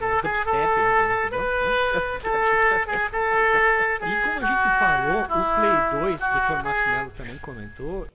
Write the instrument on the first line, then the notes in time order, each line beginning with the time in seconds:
oboe
0.00 A4
0.23 G#4
0.46 A4
1.31 B4
2.23 A4
2.86 G#4
3.12 A4
4.00 G#4
4.41 F#4
5.28 E4
6.20 F#4
6.63 G#4